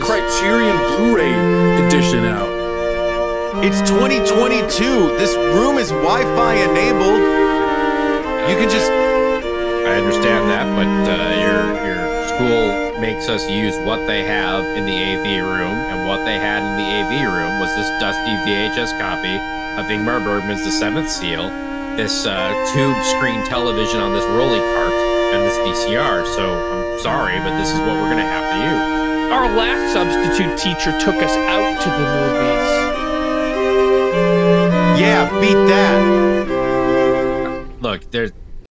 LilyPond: <<
  \new Staff \with { instrumentName = "violin" } { \time 4/4 \tempo 4 = 51 d''4 c''4 d''4 dis''4 | d''4 c''4 ais'4 c''4 | d''4 dis''4 f''4 g''4~ | g''1~ |
g''2. a''4 | ais''2. g''4~ | g''4 gis''4 g''4. f''8 | dis''4 d''8 dis''16 f''16 d''4 c''4 | }
  \new Staff \with { instrumentName = "violin" } { \time 4/4 ais'4 a'4 ais'2~ | ais'4 g'2 a'4 | ais'1~ | ais'1~ |
ais'2. c''4 | d''2. ais'4~ | ais'2~ ais'8 c''8 d''4~ | d''8 c''4 b'16 a'16 b'4 g'4 | }
  \new Staff \with { instrumentName = "viola" } { \time 4/4 f'2. g'4 | f'4 dis'2. | f'4 dis'4. d'8 dis'4~ | dis'1~ |
dis'1 | f'2. dis'4~ | dis'4 f'4 dis'4 d'4 | dis'8 g'8 gis'8 d'8 g'8 f'8 e'4 | }
  \new Staff \with { instrumentName = "cello" } { \time 4/4 ais4 f4 ais4 g8 a8 | ais4 dis4 dis'8 d'8 c'4 | ais8 gis8 g8 gis8 ais4 dis4~ | dis1~ |
dis4 dis'4 cis'4 c'4 | ais2. dis4 | dis'4 d'4 dis'4 b4 | c'4 f4 g4 c4 | }
>>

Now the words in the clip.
Criterion Blu-ray edition out. It's 2022. This room is Wi-Fi enabled. You can just I understand that, but uh, your your school makes us use what they have in the AV room, and what they had in the AV room was this dusty VHS copy of Ingmar Bergman's The Seventh Seal, this uh, tube screen television on this rolly cart, and this VCR. So I'm sorry, but this is what we're going to have to use. Our last substitute teacher took us out to the movies. Yeah, beat that. Look, there's.